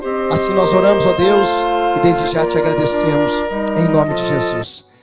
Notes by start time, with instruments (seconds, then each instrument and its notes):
0.00 bassoon C4, clarinet G4, oboe C5, flute D#5
0.59 bassoon A#3
1.17 bassoon A3, clarinet F4, flute F5
2.32 bassoon A#3, oboe A#4, flute D5
2.90 bassoon D4
3.48 bassoon G3, clarinet D#4, flute D#5
4.06 bassoon F3, clarinet F4, oboe A4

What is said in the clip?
Assim nós oramos, ó Deus, e desde já te agradecemos, em nome de Jesus.